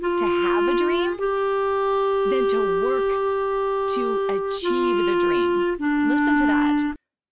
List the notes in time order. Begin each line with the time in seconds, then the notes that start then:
0.00 F4
1.17 G4
4.62 F4
5.78 D4